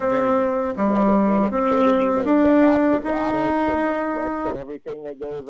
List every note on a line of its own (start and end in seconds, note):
0.00 0.74 C4
0.76 1.51 G3
1.51 2.24 C4
2.24 3.00 D4
3.03 4.55 D#4